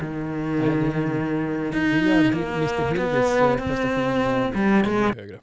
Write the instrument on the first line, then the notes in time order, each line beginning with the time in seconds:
cello
0.00 D#3
1.72 D#4
2.32 A#3
2.96 B3
3.58 C4
4.54 G3
4.84 G#3